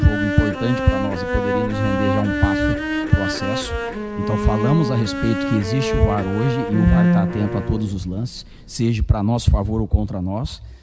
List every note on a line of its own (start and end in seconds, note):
0.00 0.54 D4
0.54 1.10 C4
1.14 1.70 B3
1.70 2.25 C4
2.25 2.78 D4
2.78 3.06 D#4
3.10 3.38 D4
3.38 3.64 C4
3.64 3.92 A#3
3.93 5.04 G#3
5.04 5.60 C#4
5.62 6.18 A3
6.19 6.72 A#3
6.72 7.27 F3
7.27 7.84 A#2